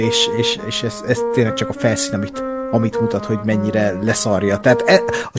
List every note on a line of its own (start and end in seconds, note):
0.00 0.56 A#3
0.56 1.13 G#3
1.13 1.42 A#3
1.45 1.73 C4
1.73 2.31 C#4
2.32 2.90 C4
2.92 3.15 A#3
3.15 3.44 G#3
3.50 4.05 F#3
4.05 4.63 G#3
4.65 5.23 A#3